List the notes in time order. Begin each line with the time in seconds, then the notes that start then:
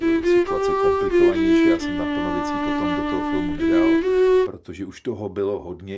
0.01 E4
0.23 F4
0.46 G4
1.10 F4
1.34 E4
1.79 D4
3.59 E4
4.02 F#4